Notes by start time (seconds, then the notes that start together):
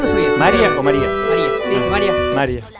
0.00 D4 F#4 A4 F#5
0.41 B3 D5
0.80 G3 G4 B4 E5
1.23 A3
1.59 B3 F#4 D5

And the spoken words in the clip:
lo sabía. ¿María o María? María. ¿Qué dije? Ah, María. María.